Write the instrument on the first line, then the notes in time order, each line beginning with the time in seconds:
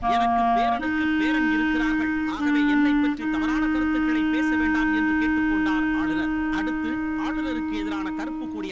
clarinet
0.01 A#3
0.79 D#4
2.37 D4
3.17 D#4